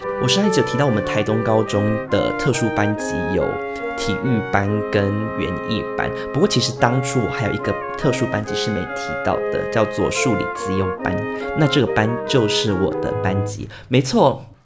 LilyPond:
<<
  \new Staff \with { instrumentName = "trumpet" } { \time 4/4 \tempo 4 = 142 d''1 | dis''4 f''4 g''4 gis''4 | f''2 fis''4 dis''4~ | dis''1 |
f''2 dis''8 cis''8 dis''4 | fis''4 f''4 dis''2 | f''4 cis''4 dis''4 f''4 | dis''8 cis''8 b'4 ais'8 gis'4. | }
  \new Staff \with { instrumentName = "horn" } { \time 4/4 b'4 a'8 b'8 c''4 b'4 | c''4 ais'2 gis'4~ | gis'4 ais'2 gis'4~ | gis'1~ |
gis'1 | c''4 cis''4 c''2~ | c''4 ais'4 gis'2 | ais'4. gis'8 g'4 dis'4 | }
  \new Staff \with { instrumentName = "trombone" } { \time 4/4 g'4 a'4 g'8 fis'8 g'4~ | g'4 f'4 dis'2 | cis'2. c'4~ | c'1 |
cis'2 f'4 dis'4 | gis'1 | f'2 dis'4 cis'8 c'8 | ais8 dis'4. cis'8 b4. | }
  \new Staff \with { instrumentName = "tuba" } { \time 4/4 g4 fis4 d4 g4 | c'4 d'4 dis'4 c'4 | cis'4 ais4 fis4 gis4~ | gis1 |
cis'4 cis4 cis'4 c'4 | gis4 cis'4 gis2 | a4 ais4 c'4 cis'4 | g4 gis4 dis4 gis,4 | }
>>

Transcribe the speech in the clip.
我上一集有提到我们台东高中的特殊班级有体育班跟园艺班，不过其实当初我还有一个特殊班级是没提到的，叫做数理资优班。那这个班就是我的班级，没错。